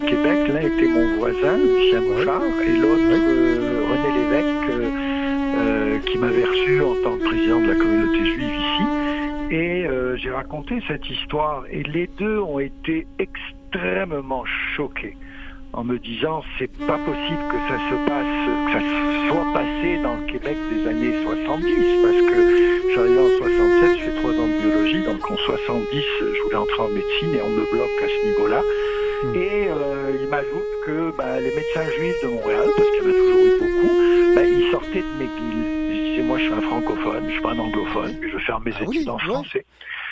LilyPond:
\new Staff \with { instrumentName = "viola" } { \time 4/4 \tempo 4 = 50 d'8 e'8 fis'4 e'4 d'4 | cis'4 fis'4 e'4 d'4 | cis'1~ | cis'2 d'2~ |
d'4 dis'4 f'4 fis'8 f'8 | dis'4 gis'2.~ | gis'2 ais'4 gis'8 fis'8 | f'4 dis'2. | }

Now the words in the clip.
Québec. L'un était mon voisin, Lucien Bouchard, et l'autre René Lévesque euh, qui m'avait reçu en tant que président de la communauté juive ici. Et euh, j'ai raconté cette histoire et les deux ont été extrêmement choqués en me disant c'est pas possible que ça se passe, que ça soit passé dans le Québec des années 70 parce que arrivé en 67, je fais trois ans de biologie, donc en 70 je voulais entrer en médecine et on me bloque à ce niveau-là. Hmm. Et euh, il m'ajoute que bah, les médecins juifs de Montréal, parce qu'il y en a toujours eu beaucoup, bah, ils sortaient de McGill. Je disais, moi, je suis un francophone, je suis pas un anglophone, puis je vais faire mes ah études en français.